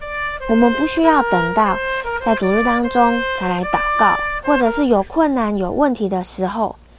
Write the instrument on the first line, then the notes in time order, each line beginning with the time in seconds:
oboe
0.00 D5
0.40 C5
1.02 A#4
1.65 C5
2.04 A#4
2.20 C5
2.42 D5
2.83 C5
3.61 D5
4.43 C5
4.64 A#4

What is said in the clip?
我们不需要等到在主日当中才来祷告，或者是有困难、有问题的时候，